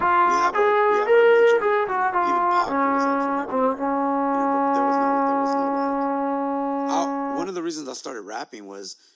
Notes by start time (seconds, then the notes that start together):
0.00 F4
0.54 G#4
1.06 A#4
1.60 G#4
1.87 F#4
2.13 F4
2.67 C#4
3.50 C4
3.76 C#4